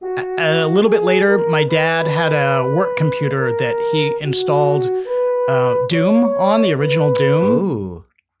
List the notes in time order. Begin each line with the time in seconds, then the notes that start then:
0.01 F#4
0.85 G#4
1.27 A#4
1.68 B4
3.36 A#4
4.24 F#4
5.05 B4
5.91 C#5
6.78 B4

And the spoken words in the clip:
a, a little bit later, my dad had a work computer that he installed uh, Doom on the original Doom. Ooh.